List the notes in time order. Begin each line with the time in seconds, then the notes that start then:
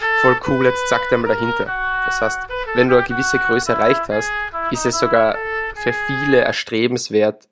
0.00 A4
0.43 B4
1.24 A#4
1.66 F#4
2.49 B4
2.66 A4
2.87 G4
3.09 F#4
3.65 E4
4.10 G#4
4.52 E4
4.73 D#4
4.91 E4
5.32 A4
5.75 G#4